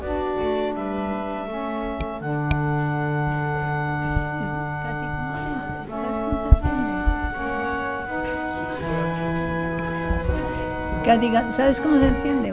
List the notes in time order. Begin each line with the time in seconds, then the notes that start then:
0.00 B3 D4 F#4 D5
0.39 A3
0.74 G3 B4 E5
1.46 A3 C#4 A4
2.20 D3 D4 F#5
5.86 A3 C#4 E5
6.57 D4 F#5
7.32 A#3 C#4 C#5
8.05 B3 D#4 B4
8.78 E3 E4 G#5
10.24 B2 D#4 F#5
10.96 D#3
11.71 A#3 C#4 A#4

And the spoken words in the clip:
A ver, Katy. Katy, ¿cómo se, ¿sabes cómo se enciende? Katy, ¿sabes cómo se enciende?